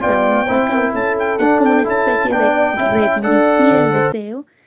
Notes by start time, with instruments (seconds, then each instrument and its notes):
0.00 tuba B3, trombone F4, horn D5, trumpet G5
0.45 tuba C4, trombone E4, horn C5
0.71 horn A#4
0.92 tuba C#4, horn A4, trumpet A5
1.19 trumpet G5
1.38 tuba D4, trombone D4, trumpet F#5
1.64 trumpet G5
1.83 tuba C#4, trombone E4, trumpet A5
2.29 tuba B3, trombone D4, horn D5, trumpet G5
2.76 tuba C#4, trombone E4, horn E5
3.22 tuba D4, trombone A4, horn D5, trumpet F#5
3.70 tuba D3
3.91 horn C5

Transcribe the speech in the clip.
sabemos la causa. Es como una especie de redirigir el deseo,